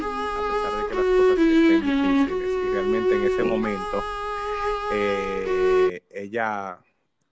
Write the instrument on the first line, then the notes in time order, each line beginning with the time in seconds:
viola
0.00 G#4
0.93 F#4
1.37 E4
1.81 C#4
2.27 F#4
3.63 G#4
5.46 F#4